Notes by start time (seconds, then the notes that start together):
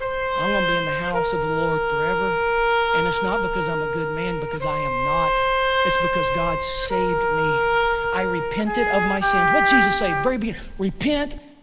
0.00 C5
1.13 A#4
4.60 C5
6.90 A#4
8.65 G#4
9.20 G4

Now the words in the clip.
I'm going to be in the house of the Lord forever. And it's not because I'm a good man, because I am not. It's because God saved me. I repented of my sins. What Jesus say? Very beginning, repent